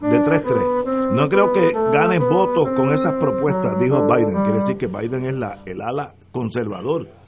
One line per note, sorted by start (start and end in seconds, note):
0.00 0.43 D4
0.43 0.84 B3
0.84 1.27 C4
1.30 1.72 B3
1.72 2.15 A3
2.17 2.60 B3
2.63 3.46 C4
3.46 3.88 F#3
3.88 4.31 D3
4.31 4.75 G3